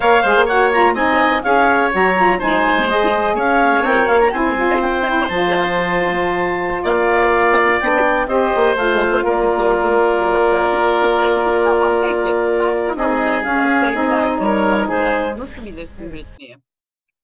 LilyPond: <<
  \new Staff \with { instrumentName = "clarinet" } { \time 4/4 \tempo 4 = 125 f''4 fis''8 ais''8 gis''4 f''4 | ais''4 gis''4 dis''4 f''4 | g''8 f''16 ais''16 gis''4 g''4 a''4~ | a''2~ a''16 f''4.~ f''16~ |
f''16 g''4 dis''4 f''4 d''8.~ | d''1~ | d''2. dis''4 | f''4 dis''4 cis''4 c''4 | }
  \new Staff \with { instrumentName = "oboe" } { \time 4/4 cis''8 c''8 cis''4 dis''4 cis''4~ | cis''4 c''2 cis''4~ | cis''4 c''2.~ | c''2~ c''16 d''4.~ d''16~ |
d''4~ d''16 c''2 ais'8.~ | ais'1~ | ais'2. gis'4~ | gis'2 ais'4 gis'4 | }
  \new Staff \with { instrumentName = "saxophone" } { \time 4/4 ais'8 gis'8 fis'8 f'8 dis'4 gis'4 | fis'8 f'8 dis'4 gis'2 | ais'4 e'8 f'4 e'8 f'4~ | f'1~ |
f'16 d'4 g'4 f'4.~ f'16~ | f'1~ | f'2. dis'4 | cis'4 dis'2. | }
  \new Staff \with { instrumentName = "bassoon" } { \time 4/4 ais8 gis16 ais4~ ais16 c'4 cis'4 | fis4 gis2 cis'4 | c'8 ais8 c'2 f4~ | f2~ f16 ais4.~ ais16~ |
ais16 b4 c'8 ais8 a4 ais8.~ | ais1~ | ais2. c'4 | cis'4 c'4 g4 gis4 | }
>>